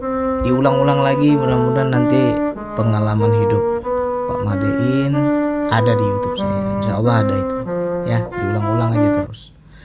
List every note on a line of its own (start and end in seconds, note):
0.00 0.61 C4
0.61 1.25 B3
1.27 1.91 A3
1.91 2.54 D4
2.54 3.17 G#3
3.17 3.81 A#3
3.82 4.46 B3
4.46 5.10 C#4
5.11 5.74 D4
5.74 6.37 B3
6.37 7.00 G3
7.03 7.65 C4
7.65 8.28 F3
8.31 8.59 F4
8.59 8.91 E4
8.93 9.25 D4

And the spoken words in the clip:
Diulang-ulang lagi mudah-mudahan nanti pengalaman hidup Pak Madein ada di YouTube saya. Insya Allah ada itu ya. Diulang-ulang aja terus.